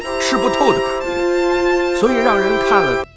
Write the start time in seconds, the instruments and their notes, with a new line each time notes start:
0.00 bassoon E4, viola G4, flute C5, violin A#5
1.00 bassoon F4, viola F4, violin A5
2.04 bassoon E4, viola G4, violin G5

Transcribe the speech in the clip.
吃不透的感觉，所以让人看了